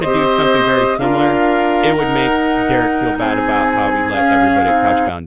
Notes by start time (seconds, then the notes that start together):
0.00 C4 G4 C5 D#5
0.97 D4 F4 A#4 F5
1.96 D#4 F#5
3.18 C4 G#4 G#5
4.14 C#4 F5
4.64 C4 D#4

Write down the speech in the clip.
to do something very similar, it would make Derek feel bad about how he let everybody at Couchbound